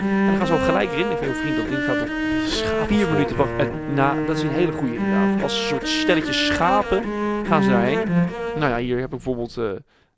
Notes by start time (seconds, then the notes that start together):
0.00 G3
0.41 C4
0.81 A#3
1.26 D#4
1.68 D4
2.07 D#4
2.53 A3
2.89 A#3
3.30 A#2
3.71 D#3
4.97 G3
5.42 A#3
5.81 D#4
6.24 D4
6.62 C4
6.82 A#3
7.04 G#3
7.46 G3
7.86 A3
8.07 F3
8.28 A#3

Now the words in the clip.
En dan gaan ze al gelijk erin. Ik denk van, joh vriend, dat ding gaat toch vier minuten wachten. Nou, dat is een hele goede inderdaad. Als een soort stelletje schapen gaan ze daarheen. Nou ja, hier heb ik bijvoorbeeld... eh,